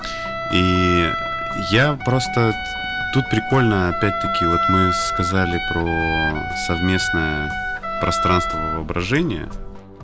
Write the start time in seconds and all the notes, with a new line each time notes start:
0.00 E5
1.99 F#5
3.90 E5
5.34 F#5
5.85 G5
6.33 F#5
7.82 E5